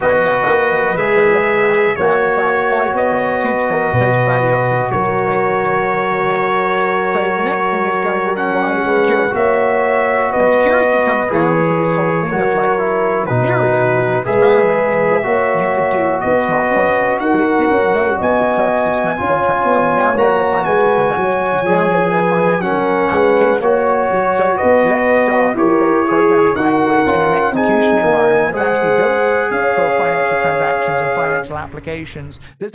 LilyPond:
<<
  \new Staff \with { instrumentName = "trumpet" } { \time 4/4 \tempo 4 = 61 dis''4 e''4 cis''4 dis''4~ | dis''4 cis''2.~ | cis''8 fis''4 e''4 dis''4 cis''8~ | cis''4. b'4 e''4.~ |
e''8 dis''4 fis''4 gis''4.~ | gis''8 ais''8 gis''2 fis''4 | cis''4 dis''4 cis''4 fis''4 | gis''4 fis''4 f''2 | }
  \new Staff \with { instrumentName = "horn" } { \time 4/4 b'2 cis''4. b'16 ais'16 | b'4 ais'2.~ | ais'4 b'8 cis''4 b'4.~ | b'8 ais'4 fis'4 b'4 cis''8~ |
cis''8 b'4 ais'4 dis''4 cis''8~ | cis''4 b'8 cis''4 b'8 ais'8 b'8 | cis''4 b'4 ais'8 gis'8 ais'4 | gis'8 ais'8 c''4 cis''2 | }
  \new Staff \with { instrumentName = "trombone" } { \time 4/4 fis'4 gis'4 fis'2~ | fis'1~ | fis'8 cis'4 fis'2 gis'8~ | gis'8 fis'8 e'8 dis'4 gis'4 fis'8~ |
fis'2.~ fis'8 f'8~ | f'8 fis'4. gis'4 cis'4 | fis'2 g'8 gis'8 fis'8 f'8 | dis'4 gis'2. | }
  \new Staff \with { instrumentName = "tuba" } { \time 4/4 b8 ais8 gis4 ais4 b4 | b,4 fis2.~ | fis4 gis8 ais4 b4 e8~ | e8 fis4 b,4 gis4 ais8~ |
ais8 b8 cis'8 dis'8 cis'8 b4 cis'8 | b8 ais8 gis8 fis8 f4 fis8 gis8 | ais8 fis8 b4 e'4 dis'8 cis'8 | c'8 ais8 gis4 cis'2 | }
>>